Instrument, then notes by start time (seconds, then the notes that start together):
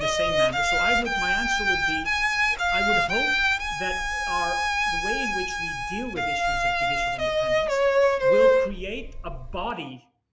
violin
0.00 D#5
0.52 F5
1.05 G5
2.04 G#5
2.59 F5
3.08 G5
3.59 G#5
6.16 F5
7.18 D#5
7.68 C#5
8.19 C5